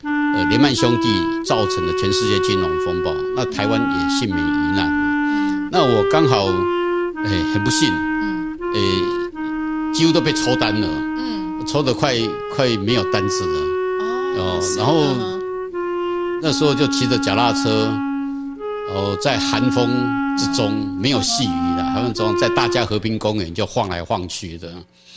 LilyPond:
\new Staff \with { instrumentName = "clarinet" } { \time 4/4 \tempo 4 = 84 d'4 e'4 fis'2~ | fis'4 cis'4 d'2 | g'4 f'4 dis'2 | f'4 dis'2.~ |
dis'4 gis'4 fis'2~ | fis'2 f'4 cis'4~ | cis'2 gis'4 cis'4~ | cis'4. c'16 ais16 c'4 f'4 | }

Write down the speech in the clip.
呃雷曼兄弟造成的全世界金融风暴，那台湾也幸免于难嘛。嗯，那我刚好诶很不幸，嗯，诶几乎都被抽单了。嗯，抽的快快没有单子了。哦，然后那时候就骑着脚踏车，然后在寒风之中没有细雨的寒风中，在大家和平公园就晃来晃去的。